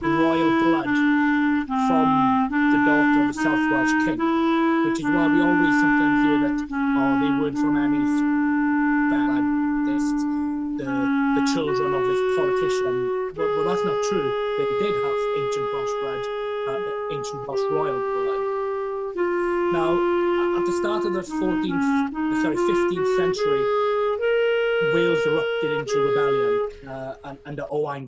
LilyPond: \new Staff \with { instrumentName = "clarinet" } { \time 4/4 \tempo 4 = 72 e'4 d'4 c'4 d'4 | dis'4 e'4 d'2 | cis'4 d'2.~ | d'4 cis'4 fis'2 |
gis'1~ | gis'4 g'2 f'4~ | f'4. dis'8 cis'8 dis'8 f'8 fis'8 | gis'4 ais'2 gis'4 | }